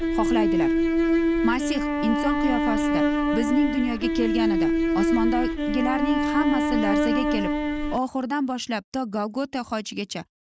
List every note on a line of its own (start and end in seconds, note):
0.00 1.58 E4
1.58 3.98 D4
4.01 5.56 E4
5.56 7.96 D4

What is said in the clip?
xohlaydilar. Masih inson qiyofasida bizning dunyoga kelganida osmondagilarning hammasi larzaga kelib oxiridan boshlab to golgota hojigacha